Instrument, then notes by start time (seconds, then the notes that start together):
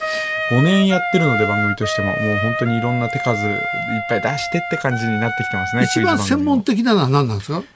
trumpet
0.00 D#5
0.89 F5
1.81 D#5
2.64 F5
4.89 F#5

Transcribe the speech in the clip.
5年やってるので番組としても、もう本当にいろんな手数いっぱい出してって感じになってきてますね。一番専門的なのは何なんですか？